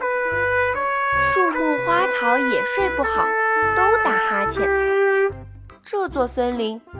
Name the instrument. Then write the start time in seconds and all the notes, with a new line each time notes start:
trumpet
0.00 B4
0.74 C#5
1.54 B4
3.03 A4
4.55 G4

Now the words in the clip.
树木花草也睡不好，都打哈欠。这座森林